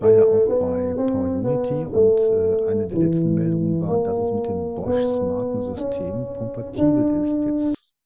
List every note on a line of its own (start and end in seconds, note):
0.01 0.48 A3
0.48 0.97 B3
0.97 1.43 C4
1.43 1.91 B3
1.93 2.89 A3
2.93 3.87 E3
3.87 4.84 A#3
4.86 5.77 B3
5.77 6.73 C#4
6.77 7.74 D4